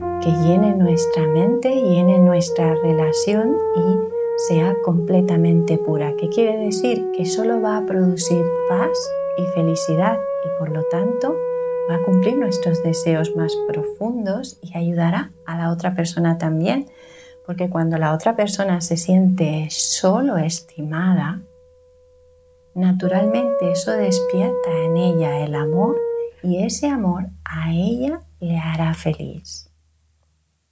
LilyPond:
\new Staff \with { instrumentName = "horn" } { \time 4/4 \tempo 4 = 73 f'4 ais'4 c''4 ais'4 | a'4 ais'4 gis'2 | fis'2 b'4 cis''4~ | cis''4 b'2. |
gis'4 b'2.~ | b'1~ | b'1 | cis''4 b'2 ais'4 | }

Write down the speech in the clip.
que llene nuestra mente, llene nuestra relación y sea completamente pura, ¿Qué quiere decir que solo va a producir paz y felicidad y por lo tanto va a cumplir nuestros deseos más profundos y ayudará a la otra persona también, porque cuando la otra persona se siente solo estimada, naturalmente eso despierta en ella el amor y ese amor a ella le hará feliz.